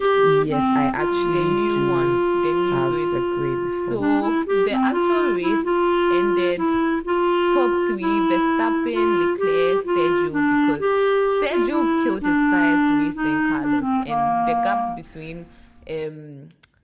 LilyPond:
\new Staff \with { instrumentName = "clarinet" } { \time 4/4 \tempo 4 = 128 g'4 c'4 f'2~ | f'1~ | f'8 d'8 e'8 g'8 c'8 f'4 e'8 | f'2 e'4 f'4~ |
f'4 e'2 f'4 | g'4 f'4 d'4 g'4~ | g'8 f'8 e'4 d'2 | dis'4 d'8 c'8 ais2 | }